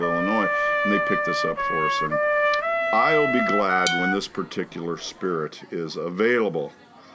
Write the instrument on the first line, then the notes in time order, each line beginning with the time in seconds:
trumpet
0.00 D5
1.56 C#5
2.10 D5
2.61 E5
3.67 F#5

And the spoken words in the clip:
Illinois, and they picked this up for us. And I'll be glad when this particular spirit is available,